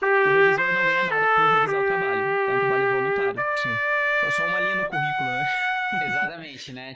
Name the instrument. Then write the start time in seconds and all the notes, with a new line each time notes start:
trumpet
0.02 G4
0.57 C5
1.11 A4
1.67 G4
3.36 D5
4.91 F#5